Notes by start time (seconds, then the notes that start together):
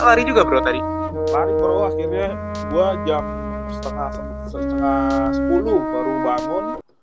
0.00 D#4
1.12 D#3
2.25 G#3
4.52 C#4
5.63 D#4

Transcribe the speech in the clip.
lari juga bro tadi Lari bro. Akhirnya gua jam setengah setengah 10 baru bangun